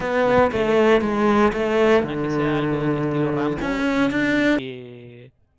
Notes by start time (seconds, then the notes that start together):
0.00 B3
0.51 A3
1.01 G#3
1.52 A3
2.03 D3
3.61 C#4
4.10 D4